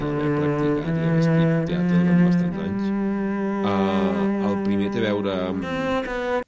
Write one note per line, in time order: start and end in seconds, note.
0.00 0.83 D3
0.84 1.68 E3
1.68 2.51 F3
2.51 5.62 G3
5.62 6.04 C4
6.06 6.43 B3